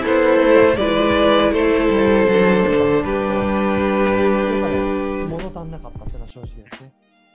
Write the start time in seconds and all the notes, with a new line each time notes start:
0.00 B3 E4 A4 C5
0.39 A3
0.76 G#3 E4 B4 D5
1.51 A3 A4 C5
1.89 G3
2.27 F#3 D4
2.67 D3
3.03 G3 G4 B4